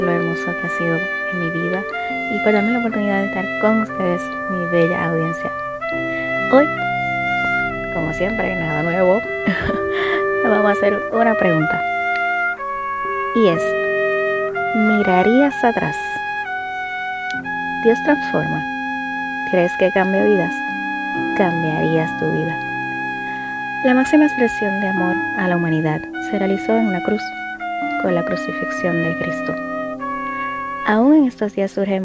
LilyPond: \new Staff \with { instrumentName = "trumpet" } { \time 4/4 \tempo 4 = 62 d''2 f''4 e''4 | d''2 e''4 f''4 | e''2 d''4. dis''8 | f''4 cis''4 dis''4 f''8 fis''8 |
gis''4 fis''4 gis''2~ | gis''1~ | gis''2. fis''4~ | fis''8 f''8 dis''2 cis''4 | }